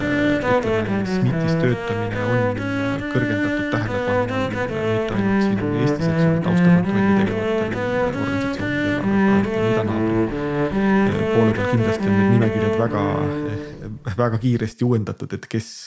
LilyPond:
\new Staff \with { instrumentName = "cello" } { \time 4/4 \tempo 4 = 140 d'4 b8 a8 g8 fis8 e4 | ais4 b4 cis'4 d'4~ | d'4 b4 c'8 b8 a4 | g4 d4 e4 f4 |
g4 a4 b4 cis'4 | d'4 g4 a4 a,4 | d4 g4 a4 b8 a8 | g4 a4 d2 | }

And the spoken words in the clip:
ütleme, SMIT-is töötamine on kõrgendatud tähelepanu all mitte ainult siin Eestis, eks ole, taustakontrolli tegevatel organisatsioonidel, aga ka ütleme idanaabri Äh, poole peal kindlasti on need nimekirjad väga, äh, väga kiiresti uuendatud, et kes